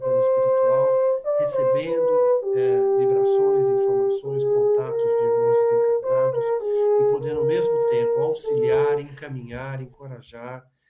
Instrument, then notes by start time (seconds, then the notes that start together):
horn
0.00 C5
1.24 D5
1.52 C5
1.85 B4
2.42 G4
4.23 G#4
4.84 A#4
6.02 C5
6.32 A#4
6.60 G#4
7.20 A#4
8.44 A4